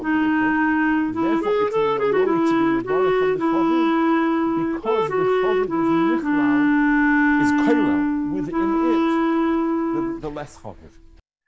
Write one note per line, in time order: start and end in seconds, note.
0.00 1.13 D#4
1.13 1.41 E4
1.42 1.70 G#4
1.70 1.99 A4
1.99 2.12 G#4
2.12 2.25 F#4
2.25 2.82 E4
2.84 3.37 F#4
3.37 4.78 E4
4.82 5.09 A4
5.09 5.65 F#4
5.67 6.21 E4
6.21 8.47 D4
8.50 10.19 E4